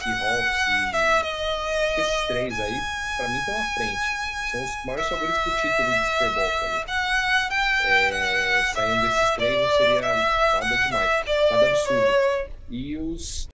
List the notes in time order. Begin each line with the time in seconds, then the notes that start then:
0.00 F#5
0.93 E5
1.22 D#5
2.50 G#5
4.97 E5
6.87 F#5
7.50 G5
8.11 F#5
8.75 E5
9.39 D5
10.01 E5
10.61 F#5
10.91 E5
11.26 D5
11.85 C#5